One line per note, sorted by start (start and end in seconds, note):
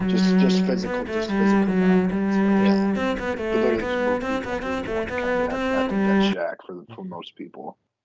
0.00 0.84 F#3
0.85 1.06 B3
1.07 1.28 A3
1.28 1.67 G3
1.67 2.09 F#3
2.10 2.95 G3
2.95 3.16 C4
3.19 3.37 B3
3.37 3.79 A3
3.80 4.21 B3
4.21 4.42 C4
4.44 4.62 B3
4.62 4.83 C4
4.86 5.07 A3
5.09 5.50 B3
5.50 5.90 C4
5.90 6.32 G3